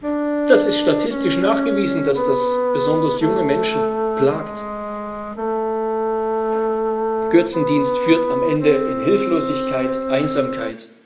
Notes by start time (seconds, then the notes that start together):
0.01 D4
1.09 C#4
2.14 B3
3.20 A3
4.29 G#3
5.36 A3
7.51 B3
8.59 C4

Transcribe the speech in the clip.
das ist statistisch nachgewiesen, dass das besonders junge Menschen plagt. Götzendienst führt am Ende in Hilflosigkeit, Einsamkeit,